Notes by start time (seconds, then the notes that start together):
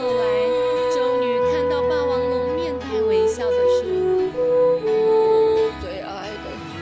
0.00 B4
2.89 A4
3.37 B4
3.84 F#4
4.34 B4
4.80 A4